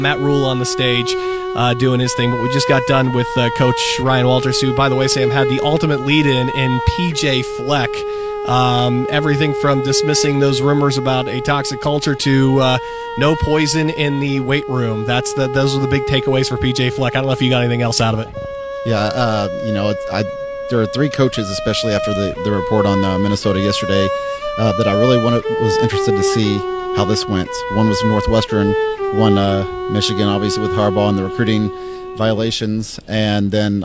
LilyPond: \new Staff \with { instrumentName = "violin" } { \time 4/4 \tempo 4 = 59 fis'2 b'4 ais'4 | gis'2 ais'4 gis'4~ | gis'1 | ais'2 gis'2~ |
gis'2 cis''2~ | cis''4 dis''4 b'4 cis''4 | d''4 a'8 g'8 fis'4 b'4 | a'8 g'8 fis'2. | }